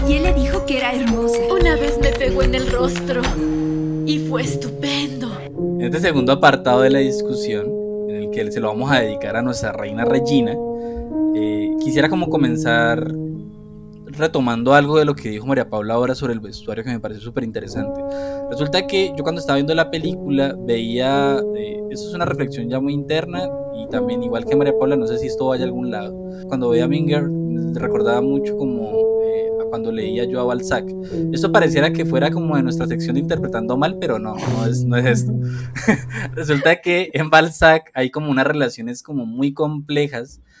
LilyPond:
\new Staff \with { instrumentName = "tuba" } { \time 4/4 \tempo 4 = 54 cis'4 ais4 fis8 f8 dis4 | cis4 f8 fis8 gis2 | cis'4 ais4 dis'4 dis4 | gis1 |
cis'2 fis4 gis4 | cis4 cis'8 b8 a4 fis4 | e4 gis4 a4 fis4 | e2 fis4 b,4 | }